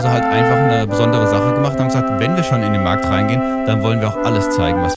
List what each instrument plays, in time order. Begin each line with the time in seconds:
0.00 bassoon A3, clarinet C4, oboe A4, flute F5
0.86 bassoon B3, clarinet D4, oboe G4, flute D5
1.66 clarinet C4, bassoon C4, flute E5
4.12 bassoon B3, clarinet D4
4.58 flute F5
4.75 flute G5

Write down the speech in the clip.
sie halt einfach eine besondere Sache gemacht und haben gesagt, wenn wir schon in den Markt reingehen, dann wollen wir auch alles zeigen, was